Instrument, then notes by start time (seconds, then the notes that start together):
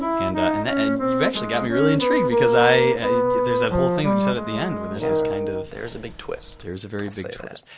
bassoon
0.00 E4
0.33 D#4
0.66 C#4
0.98 C4
1.34 G#3
1.68 C#4
1.98 B3
2.29 A#3
3.01 B3
3.70 F3
4.02 G3
4.34 G#3
4.98 D#3